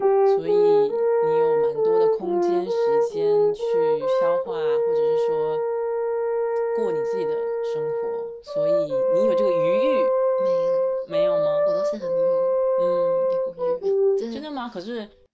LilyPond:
\new Staff \with { instrumentName = "horn" } { \time 4/4 \tempo 4 = 135 g'4 gis'4 ais'2 | a'4 f'4 ais'4 gis'4 | ais'4 c''4 ais'2~ | ais'1~ |
ais'2. d''4 | c''1~ | c''4 d''2 c''4~ | c''2~ c''8 b'8 g'4 | }